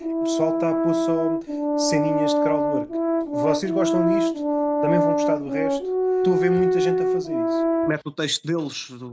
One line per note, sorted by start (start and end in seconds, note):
0.00 1.45 E4
1.47 2.89 D4
2.89 3.25 E4
3.25 3.61 D4
3.63 4.34 E4
4.34 5.42 D4
5.45 5.80 C#4
5.80 7.23 F#4
7.23 7.92 E4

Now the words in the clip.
O pessoal está a pôr só ceninhas de crowdwork. Vocês gostam disto, também vão gostar do resto. Estou a ver muita gente a fazer isso. Mete o texto deles,